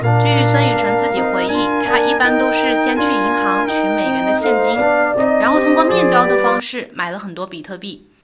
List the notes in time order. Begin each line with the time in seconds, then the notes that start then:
0.00 A#2 D4 A#4 F5
0.75 A#3
1.14 C4 D#4
1.47 D4 F4 G#5
1.84 A#3 D4
2.22 D#4 G5
2.96 D4 F4 G#5
3.67 D#4 G5
4.03 C4 D#5
4.40 A3 C5 F5
4.75 B3 D4 D5
5.16 C4 D#4 D#5
5.51 G4 C5
5.87 F3 G#4 D5
6.22 G3 G4 B4
6.44 F4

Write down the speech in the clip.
据孙雨晨自己回忆，他一般都是先去银行取美元的现金，然后通过面交的方式买了很多比特币。